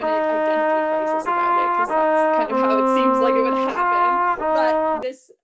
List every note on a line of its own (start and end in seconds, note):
0.01 1.25 D#4
1.25 1.88 F4
1.88 2.49 D#4
2.49 3.74 C4
3.75 4.38 F4
4.39 5.01 D#4